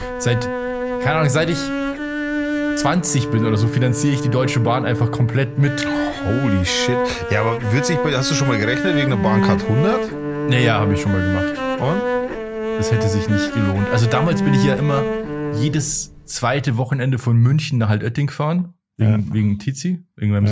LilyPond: \new Staff \with { instrumentName = "cello" } { \time 4/4 \tempo 4 = 122 b2. cis'4 | d'2 d2~ | d2.~ d8 d'8~ | d'8 cis'4 b4 ais4 b8~ |
b8 cis'4 d'4 g4 a8~ | a8 d2 d'4 c'8 | b4 a2 d'8 cis'8 | b8 a8 g4 a4 d4 | }